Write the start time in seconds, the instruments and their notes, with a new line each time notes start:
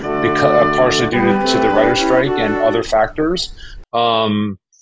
0.00 cello D3, saxophone A3, flute F#4, oboe D5
1.11 cello G3, saxophone B3, flute G4, oboe B4
1.41 cello A3, saxophone C4
1.68 cello B3, saxophone D4
1.96 cello C#4, saxophone E4
2.24 cello D4, saxophone F#4, flute F#4, oboe A4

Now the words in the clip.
because uh, partially due to, to the writer's strike and other factors. Um,